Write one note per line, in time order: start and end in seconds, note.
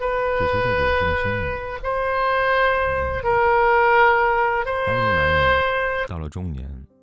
0.00 1.79 B4
1.83 3.23 C5
3.23 4.65 A#4
4.65 6.07 C5